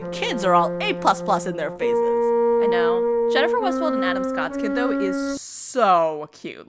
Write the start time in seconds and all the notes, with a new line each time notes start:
0.00 F3
1.79 A#3
3.58 C4
4.47 C#4